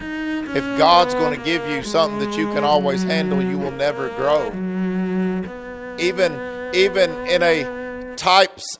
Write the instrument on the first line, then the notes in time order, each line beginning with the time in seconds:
cello
0.00 D#4
0.46 C#4
0.89 B3
1.36 A#3
1.84 G#3
2.70 F#3
3.67 A#3
4.52 F#3
5.46 B3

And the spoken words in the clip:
If God's going to give you something that you can always handle, you will never grow. Even even in a type